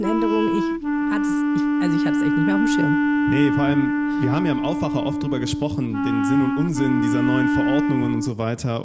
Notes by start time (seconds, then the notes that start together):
0.00 E4
0.80 D4
5.90 C#4
6.72 D4